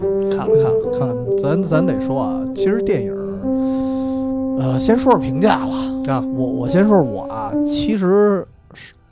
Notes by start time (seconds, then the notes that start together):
0.00 G3
0.45 A3
0.83 B3
1.25 G3
1.70 C4
2.56 G3
3.41 C4
6.65 C#4
7.50 D4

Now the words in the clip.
看了看了，看，咱咱得说啊，其实电影儿，呃，先说说评价吧。啊，我我先说说我啊，其实是